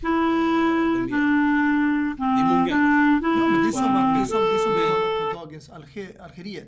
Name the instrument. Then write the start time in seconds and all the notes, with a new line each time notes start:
clarinet
0.02 E4
1.08 D4
2.17 C4
2.68 D4
3.20 E4
3.73 C4
4.28 A4